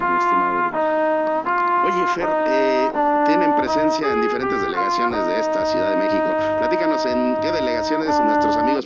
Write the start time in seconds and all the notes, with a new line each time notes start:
0.00 F4
0.73 D#4
1.45 F4
2.22 D#4
2.94 D4
3.66 D#4
4.02 G#4
4.41 G4
4.74 F4
5.12 D#4
8.06 D4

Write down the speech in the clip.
mi estimado Edgar. Oye, Fer, eh, tienen presencia en diferentes delegaciones de esta Ciudad de México. Platícanos en qué delegaciones nuestros amigos